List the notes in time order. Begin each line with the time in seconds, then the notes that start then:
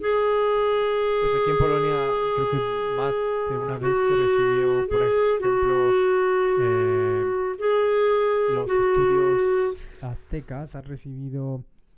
0.00 G#4
3.80 F#4
4.87 G#4
5.39 F#4
7.58 G#4
8.66 F#4